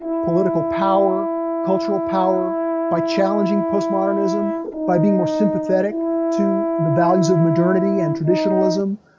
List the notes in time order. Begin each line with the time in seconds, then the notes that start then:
0.00 E4
4.71 D#4
5.89 E4
8.24 D#4